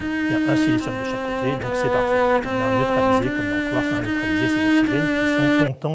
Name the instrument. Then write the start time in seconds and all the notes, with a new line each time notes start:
cello
0.00 D#4
0.80 C4
1.62 B3
2.43 C4
3.22 D4
4.04 D#4
4.86 D4